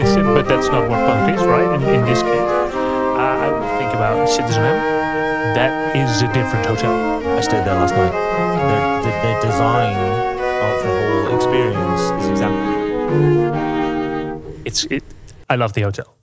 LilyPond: <<
  \new Staff \with { instrumentName = "flute" } { \time 4/4 \tempo 4 = 133 d''4 dis''4 f''4 c''8 d''8 | dis''4 d''4 c''4 dis''4 | f''2 g''2~ | g''2. f''4 |
fis''4 f''4 dis''4 f''4 | dis''4 f''4 fis''4 dis''4 | cis''4 b'4 cis''8 b'8 ais'4 | gis'2 g'2 | }
  \new Staff \with { instrumentName = "viola" } { \time 4/4 ais'8 a'8 g'4 c''4 a'4 | ais'8 c''8 ais'8 gis'8 g'2 | c''4 ais'2.~ | ais'2 c''2 |
ais'4 gis'8 ais'8 c''4 cis''4 | c''4 cis''2 b'4 | ais'4 fis'4 gis'4 dis'4~ | dis'4 f'4 dis'2 | }
  \new Staff \with { instrumentName = "saxophone" } { \time 4/4 g'8 f'8 dis'8 d'8 c'4 f'4 | g'8 f'4. dis'2~ | dis'4 d'4 dis'2~ | dis'2. f'8 dis'8 |
cis'8 dis'8 f'8 fis'8 gis'2~ | gis'2 fis'2~ | fis'8 e'8 dis'4 cis'2~ | cis'8 b4 ais2~ ais8 | }
  \new Staff \with { instrumentName = "double bass" } { \time 4/4 g4 c'8 ais8 a8 g8 f4 | g8 a8 ais8 b8 c'4. ais8 | gis4 ais4 dis2~ | dis4 dis'8 d'8 c'8 ais8 a4 |
ais8 c'8 cis'8 fis4 f8 cis8 cis'8 | gis4 cis'8 b8 ais4 b4 | fis4 b,4 f4 g4 | gis4 d4 dis2 | }
>>